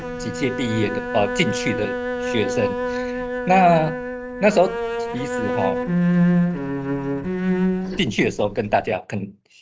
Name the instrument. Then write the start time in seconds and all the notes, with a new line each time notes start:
cello
0.00 B3
4.49 A#3
5.17 B3
5.86 F3
6.54 C#3
7.23 F#3